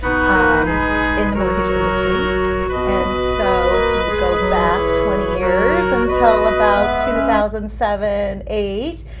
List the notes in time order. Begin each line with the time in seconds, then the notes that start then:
0.01 B3 D#4 F#4 B4
0.33 A#3
0.65 G#3 G#4
1.33 F#3 F#4 A#4 C#5
2.68 B2 B4 D#5
3.38 B3
3.69 A#3
4.06 G#3 G#4
4.39 F#3
4.74 E3 C#5
5.39 F#3 F#4 A#4
6.07 B3 B4 D#5
6.73 G#3 B3 E5
7.10 C#4